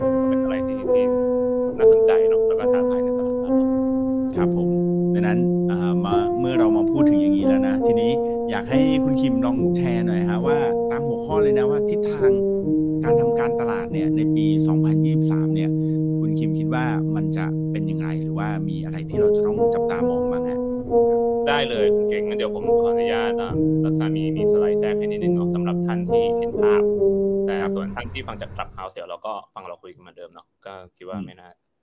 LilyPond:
\new Staff \with { instrumentName = "tuba" } { \time 4/4 \tempo 4 = 69 c'4 b4 a4 b4 | c'4 f2 f'8 e'8 | d'8 c'8 ais4 c'4 f4 | ais4 gis4 g8 dis8 ais4 |
dis1~ | dis2 gis8 ais8 b4 | ais4 gis4 ais4 dis4 | gis4 f4 ais8 gis8 g4 | }